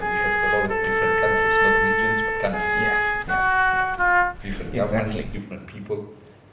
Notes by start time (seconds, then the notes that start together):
0.00 G#4
0.69 A4
2.52 G#4
3.28 F#4
3.97 F4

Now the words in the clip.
we have a lot of different countries, not regions, but countries. Yes, yes, yes. Different governments, different people.